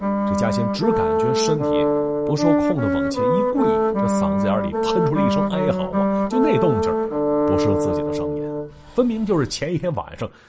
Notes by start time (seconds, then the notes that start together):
0.00 G3
0.79 A3
1.57 D3
2.36 D4
2.75 C#4
3.13 B3
3.56 A3
3.93 G3
4.71 A3
5.14 G3
5.50 F#3
5.91 G3
6.29 A3
7.09 D3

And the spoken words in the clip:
这嘉欣只感觉身体不受控的往前一跪，这嗓子眼里喷出了一声哀嚎啊！就那动静不是自己的声音，分明就是前一天晚上